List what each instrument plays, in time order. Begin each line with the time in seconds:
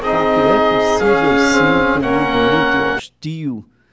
0.00 double bass C4, trombone D#4, violin G#4, oboe D#5
0.99 double bass C#4, trombone C#4, oboe F5
1.51 trombone C4
2.01 double bass A#3, trombone C#4, violin A#4, oboe F#5